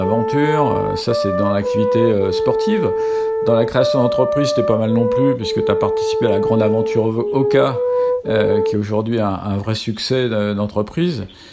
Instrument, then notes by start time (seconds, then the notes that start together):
horn
0.00 A4
1.07 D5
1.61 B4
2.18 A4
3.75 D5
4.85 B4
5.40 A4
7.15 G#4
7.68 B4
8.24 A4